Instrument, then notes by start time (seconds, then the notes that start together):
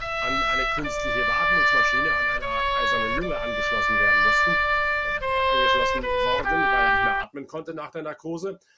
oboe
0.00 E5
0.84 D5
2.41 C#5
3.21 D5
5.20 C5
6.02 B4
6.44 G4